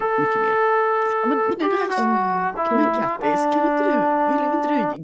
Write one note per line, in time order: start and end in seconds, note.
0.00 1.57 A4
1.61 1.89 G4
1.89 2.53 F#4
2.56 3.20 E4
3.20 4.96 D4